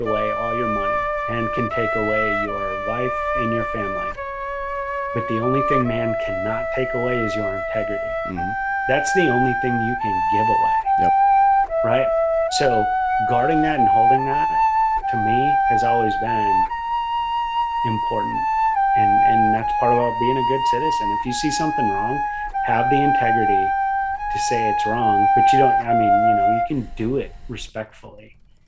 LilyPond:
\new Staff \with { instrumentName = "flute" } { \time 4/4 \tempo 4 = 72 d''2 e''4 d''4~ | d''4 cis''4. d''8 e''4~ | e''2 g''2 | a''4 g''4 e''4 fis''4~ |
fis''8 g''8 a''4 g''4. a''8 | ais''2 a''8 g''4 gis''8 | ais''4. gis''4. g''4~ | g''4 gis''4 g''4 f''4 | }